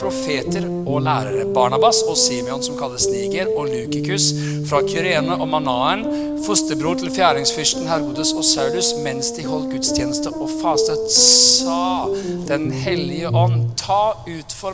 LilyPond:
\new Staff \with { instrumentName = "tuba" } { \time 4/4 \tempo 4 = 140 c'4 f4 c4 g4 | a4 b2 g4 | a4 d2 g4 | c'2 d'4 dis'4 |
c'4 ais4 c'8 d'8 dis'4 | ais2 c'4 d'4 | dis'4 a4 b4 c'4 | g8 f8 dis8 c8 f4 ais,4 | }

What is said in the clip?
profeter og lærere. Barnabas og Simeon, som kalles Niger, og Lukikus fra Kyrene og Manaen, fosterbror til fjæringsfyrsten Herodes og Saulus, mens de holdt gudstjeneste og fastet, sa Den hellige ånd, ta ut for